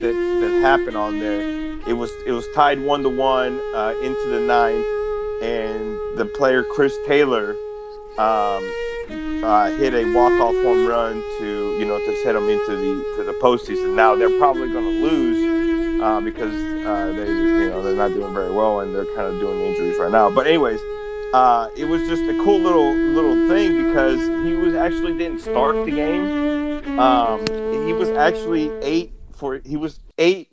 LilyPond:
\new Staff \with { instrumentName = "viola" } { \time 4/4 \tempo 4 = 66 f'4 dis'4 gis'2~ | gis'1~ | gis'4 ais'4 dis'4 f'8 fis'8 | gis'2. fis'4 |
e'2 dis'4 e'8 fis'8 | gis'1 | e'1 | a8 d'4 cis'8 a2 | }